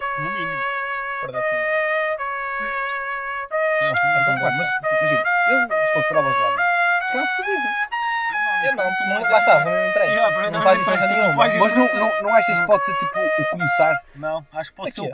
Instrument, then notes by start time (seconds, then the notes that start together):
trumpet
0.00 C#5
1.33 D#5
2.17 C#5
3.51 D#5
3.93 F5
4.36 F#5
4.82 D#5
5.24 F5
5.69 D#5
6.13 C#5
6.57 F5
7.00 F#5
7.43 G#5
7.91 A#5
8.32 G#5
8.77 F#5
9.22 F5
9.65 D#5
10.53 C#5
10.94 F5
11.38 D#5
12.26 F5
12.71 C#5
13.13 D#5
13.59 F5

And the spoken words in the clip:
No mínimo. Perdeu-se no mar. Foi ao fundo. Afundou, mano, mas tipo, imagina, eu se fosse da Nova Zelândia, ficava fodido. Eu não, Eu não, tu não lá é está, que- para mim não interessa. Yeah, para mim não também faz não diferença interessa, não nenhuma. faz Mas não, diferença. não, não achas que pode ser tipo o começar? Não, acho que pode ser o aqui é.